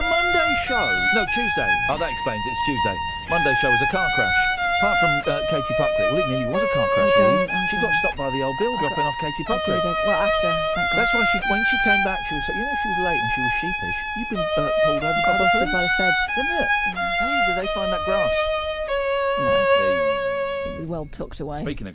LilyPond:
\new Staff \with { instrumentName = "violin" } { \time 4/4 \tempo 4 = 92 f''4 fis''4 gis''4 ais''4~ | ais''4 gis''4 fis''4 f''4 | dis''2 cis''4. gis''8~ | gis''8 ais''2 dis''4.~ |
dis''8 f''4 g''4 gis''4.~ | gis''2 dis''4 f''4 | fis''4 gis''4 f''4 dis''4~ | dis''4 cis''2. | }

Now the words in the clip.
a Monday show. No, Tuesday. Oh, that explains it. It's Tuesday. Monday show was a car crash. Apart from uh, Katie Puckrick. Well, it nearly was a car crash. Oh, really. don't, oh, she don't. got stopped by the old Bill I dropping got- off Katie I Puckrick. did. I- well, after, thank God. That's why she, when she came back, she was, you know, she was late and she was sheepish. You've been uh, pulled over got by busted the police, by the feds. didn't it? Yeah. Hey, did they find that grass? No. Hey. It was well tucked away. Speaking of